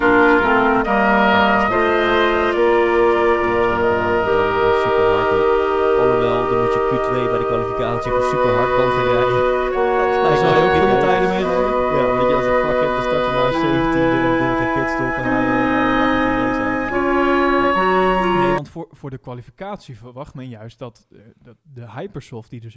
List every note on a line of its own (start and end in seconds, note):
0.00 0.41 A#3
0.00 0.41 D4
0.00 0.84 F4
0.00 0.83 A#4
0.42 0.84 A3
0.42 0.85 C4
0.83 1.69 G3
0.83 1.69 A#3
0.83 1.70 A#4
0.83 2.52 D#5
1.69 2.53 A3
1.69 4.23 F4
1.69 2.55 C5
2.52 3.39 A#3
2.52 8.03 A#4
2.52 3.79 D5
3.39 4.24 A#2
3.80 9.72 D#5
4.23 8.03 D#3
4.23 8.04 G4
8.03 9.72 B3
8.03 13.51 F#4
8.03 9.71 B4
9.71 11.42 A#3
9.71 11.40 C#5
9.71 11.40 F#5
11.40 13.52 B3
11.40 15.23 B4
11.40 13.51 D#5
13.51 14.36 E3
13.51 15.19 E4
13.51 17.74 G#5
14.37 15.22 E4
15.19 16.89 C4
15.19 16.88 D#4
15.19 16.92 D#5
16.89 17.73 C#4
16.89 17.74 F4
16.89 18.58 C#5
17.74 18.58 F#3
17.74 18.17 F#4
17.74 18.58 A#5
18.19 18.58 F4